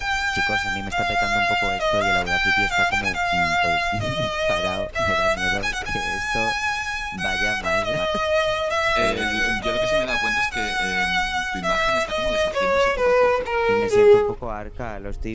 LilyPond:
\new Staff \with { instrumentName = "violin" } { \time 4/4 \tempo 4 = 134 g''2 f''2 | dis''8 f''8 g''4 f''8 g''16 gis''16 f''4~ | f''4 dis''2 e''4 | fis''8 gis''16 fis''16 gis''2. |
fis''4 e''8 dis''2 e''8~ | e''8 fis''4 dis''4 gis''4 fis''8~ | fis''2 e''4 dis''4 | cis''4 b'4 ais'4 gis'4 | }